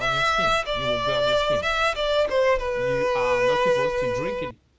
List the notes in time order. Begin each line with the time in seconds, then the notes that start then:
0.00 E5
0.65 D5
1.62 E5
1.95 D5
2.29 C5
2.58 B4